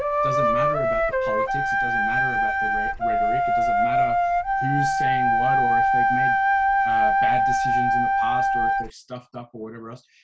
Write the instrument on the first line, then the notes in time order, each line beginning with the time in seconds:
flute
0.00 D5
0.74 E5
1.11 C5
1.46 G5
2.99 F5
4.42 G5